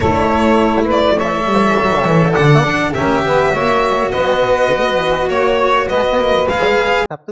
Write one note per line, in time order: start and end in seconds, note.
0.00 1.45 A3
0.00 1.16 E4
0.00 0.84 A4
0.00 0.86 C#5
0.84 1.14 B4
0.84 1.19 D5
1.16 2.94 A4
1.16 2.33 C#5
1.16 2.33 E5
1.45 1.74 G3
1.81 2.05 F#3
2.05 2.34 E3
2.33 2.64 D3
2.33 2.92 D5
2.33 2.92 F#5
2.64 2.94 D4
2.94 3.25 C#4
2.94 3.52 G4
2.94 3.23 A#4
2.94 4.11 E5
3.25 3.54 B3
3.25 3.52 B4
3.52 4.13 A#3
3.52 6.46 F#4
3.52 4.11 C#5
4.11 5.29 B3
4.11 5.29 B4
4.11 5.29 D#5
5.29 5.87 A#3
5.29 5.87 C#5
5.29 5.88 C#5
5.88 6.18 B3
5.88 7.06 B4
5.88 6.47 D#5
6.18 6.47 A#3
6.47 7.06 G#3
6.47 7.06 G#4
6.47 7.06 F5